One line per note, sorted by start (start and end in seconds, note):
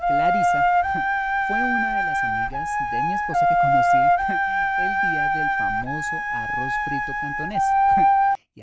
0.00 0.82 F5
0.82 2.49 G5
2.52 3.33 G#5
3.33 4.16 F5
4.16 5.83 G5
5.85 7.52 G#5
7.53 8.35 G5